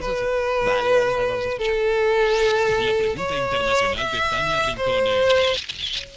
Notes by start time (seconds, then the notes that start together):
0.00 B4
1.58 A4
3.17 C#5
3.97 E5
4.77 C5